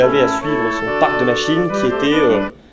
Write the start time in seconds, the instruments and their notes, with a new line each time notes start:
0.00 bassoon A2, clarinet C#4, oboe E4, flute A4
0.40 bassoon A3, clarinet E4, oboe A4, flute C#5
0.83 bassoon D3, clarinet F#4, flute D5
1.68 bassoon G3, clarinet G4, oboe B4
1.89 bassoon A3, oboe C5
2.07 bassoon B3, clarinet D4, oboe D5
2.28 bassoon G3, oboe B4